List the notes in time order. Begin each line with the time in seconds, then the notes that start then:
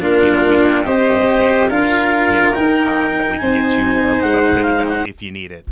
0.00 A#3 D4 F4 A#4
0.84 C4 G4 C5 D#5
1.68 D4 F4 A#4 F5
2.53 D#4 G5
3.37 C4 C5 G#5
4.21 G#3 F#5
4.63 F5
4.88 F#5